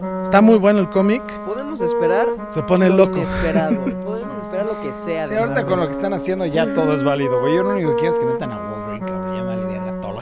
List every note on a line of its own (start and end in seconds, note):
0.00 0.60 F#3
0.61 1.77 G#3
1.77 2.36 A#3
2.36 2.96 G#3
3.00 4.19 F#3
4.19 5.38 G#3
5.38 6.58 C#3
6.58 7.18 C#4
7.19 7.79 B3
7.82 8.39 A#3
8.39 8.99 G#3
8.99 10.19 F#3